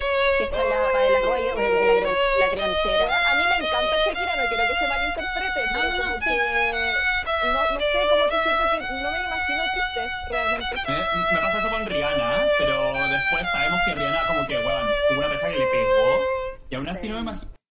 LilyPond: \new Staff \with { instrumentName = "violin" } { \time 4/4 \tempo 4 = 116 cis''4 c''2 ais'4 | cis''4 dis''4 f''4 dis''4 | f''2 fis''2 | gis''4 fis''4 e''4 d''4 |
e''4 fis''2. | e''8 fis''16 g''16 e''2 d''4~ | d''4 g''4 f''4 e''4 | d''2 c''2 | }